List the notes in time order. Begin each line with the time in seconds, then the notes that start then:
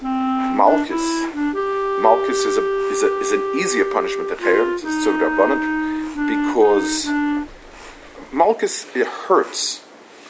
0.00 C4
0.63 D4
0.87 E4
1.31 D4
1.53 G4
4.39 F4
4.81 D#4
6.12 D4
6.57 D#4
7.02 D4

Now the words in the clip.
malchus. Malchus is, a, is, a, is an easier punishment than chayrim. It's a tzur because malchus it hurts,